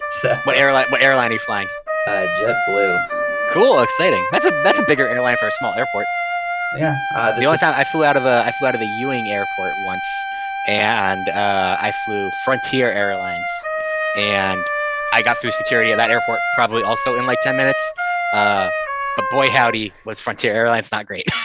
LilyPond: \new Staff \with { instrumentName = "trumpet" } { \time 4/4 \tempo 4 = 97 d''2. dis''4 | f''4 d''4 c''4 d''4 | dis''4 f''2 g''4~ | g''1~ |
g''1~ | g''4 f''4 dis''4 d''4~ | d''4 dis''4 f''4 cis''4 | dis''4 f''4 dis''8 cis''8 c''4 | }